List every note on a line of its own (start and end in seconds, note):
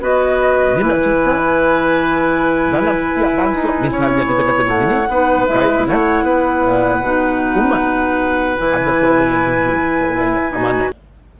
0.00 0.78 B3
0.00 0.78 F#4
0.00 3.90 B4
0.00 0.79 D#5
0.79 3.13 E3
0.79 5.08 E4
0.79 4.67 G#5
3.14 3.53 E4
3.54 3.91 D#4
3.91 4.25 C#4
3.91 5.08 C#5
4.25 4.64 B3
4.67 5.06 A3
4.67 5.45 F#5
5.08 5.47 B3
5.08 5.48 D#4
5.08 5.87 B4
5.46 5.87 G#3
5.46 7.03 E4
5.46 5.85 E5
5.86 6.22 A3
5.86 6.24 C#5
5.86 8.57 F#5
6.22 7.00 B3
6.22 10.91 B4
7.02 8.57 B2
7.02 8.57 D#4
8.57 10.14 E3
8.57 10.51 E4
8.57 10.91 G#5
10.14 10.51 E4
10.51 10.90 D#4
10.51 10.92 F#4